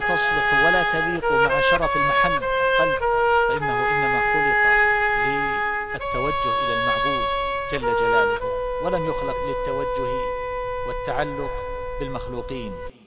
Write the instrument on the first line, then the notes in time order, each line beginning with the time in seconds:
oboe
0.00 G#4
1.22 A#4
1.48 C5
1.81 C#5
2.40 C5
3.00 A#4
3.60 G#4
5.99 C#5
7.81 A#4
8.40 B4